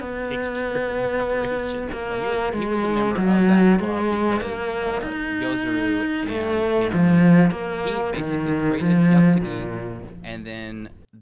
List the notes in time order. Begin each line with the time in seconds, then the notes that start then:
0.00 B3
1.92 A#3
2.53 G#3
3.17 F#3
3.79 G#3
4.41 A#3
5.02 D#4
6.28 A3
6.93 F3
7.51 A#3
8.17 D#3
8.80 F3
9.41 A#2